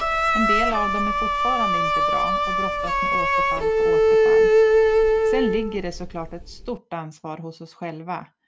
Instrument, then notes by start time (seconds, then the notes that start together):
viola
0.00 E5
0.73 D5
2.87 C#5
3.60 A4